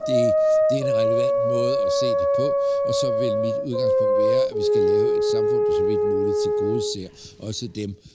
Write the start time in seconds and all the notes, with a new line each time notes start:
0.00 D#5
0.81 C#5
3.71 C5
4.51 G#4